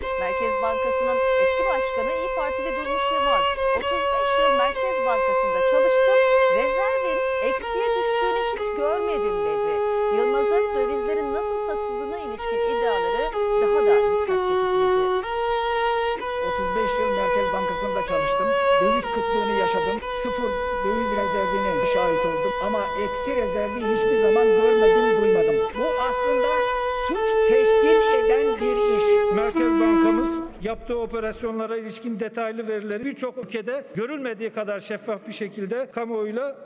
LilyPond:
\new Staff \with { instrumentName = "violin" } { \time 4/4 \tempo 4 = 63 c''2. cis''8. c''16 | cis''4 c''2. | ais'4 gis'2.~ | gis'4 ais'4 gis'4 fis'4 |
ais'4 b'2 cis''4 | ais'4 b'2.~ | b'4 a'2 b'4~ | b'8 a'4. gis'4 e'4 | }